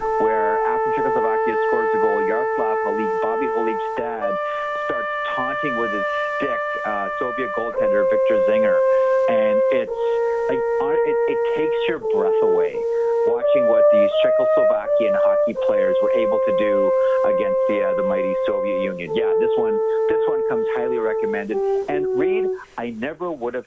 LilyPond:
\new Staff \with { instrumentName = "horn" } { \time 4/4 \tempo 4 = 85 a'1~ | a'2 d''2~ | d''2. c''4~ | c''2 ais'2~ |
ais'4 a'4 ais'4 d''4 | dis''4 d''4 c''2~ | c''2. a'4~ | a'2~ a'8 g'8 fis'4 | }